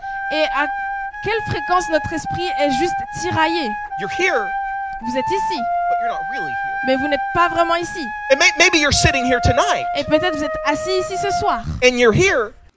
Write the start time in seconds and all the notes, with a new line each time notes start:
0.00 G5
1.10 G#5
2.24 G5
3.04 G#5
3.89 G5
5.01 A5
5.56 F5
6.11 G5
7.77 G#5
8.91 F5
10.01 D#5
11.09 F5